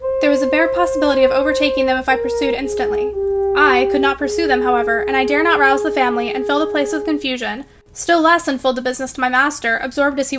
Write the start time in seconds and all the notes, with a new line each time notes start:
0.00 C5
2.08 A#4
2.61 G#4
3.12 G4
4.19 G#4